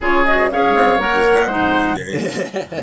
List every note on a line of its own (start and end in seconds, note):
0.00 0.50 C#3
0.00 0.26 F4
0.00 0.50 G#4
0.00 0.25 C#5
0.25 0.51 F#4
0.25 0.50 D#5
0.50 0.75 C#4
0.50 0.98 G#4
0.50 1.46 C#5
0.50 1.00 F5
0.75 0.99 C4
0.98 1.46 A#3
0.98 1.48 A#4
0.98 1.97 F#5
1.46 1.95 G#3
1.46 1.97 D#4
1.46 1.96 C5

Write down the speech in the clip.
oh man, it just happened one day.